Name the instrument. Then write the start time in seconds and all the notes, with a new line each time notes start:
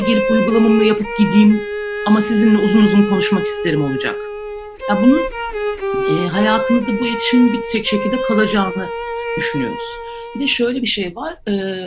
violin
0.00 C5
0.49 G#4
1.03 A#4
1.49 G#4
4.80 C5
5.30 A#4
5.53 G#4
5.80 G4
6.33 C5
6.81 A#4
7.84 C5
8.56 A#4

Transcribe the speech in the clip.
gelip uygulamamı yapıp gideyim ama sizinle uzun uzun konuşmak isterim olacak. Ya yani bunun e, hayatımızda bu iletişimin bir tek şekilde kalacağını düşünüyoruz. Bir de şöyle bir şey var, e,